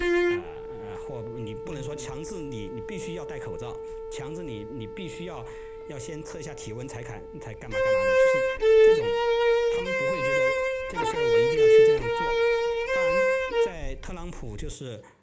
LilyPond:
\new Staff \with { instrumentName = "violin" } { \time 4/4 \tempo 4 = 140 f'4 a'2.~ | a'1~ | a'1~ | a'1~ |
a'2 c''2 | a'4 ais'2 c''4~ | c''4. ais'16 a'16 ais'4 a'4 | ais'2 c''4. ais'8 | }